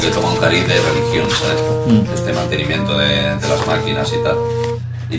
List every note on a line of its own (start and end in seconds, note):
0.00 0.68 A3
0.68 1.37 A#3
1.37 2.05 D#3
2.05 2.73 F3
2.73 3.40 G3
3.40 4.08 A3
4.08 4.76 A#3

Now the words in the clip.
que toma un cariz de religión, ¿sabes? Este mantenimiento de, de las máquinas y tal y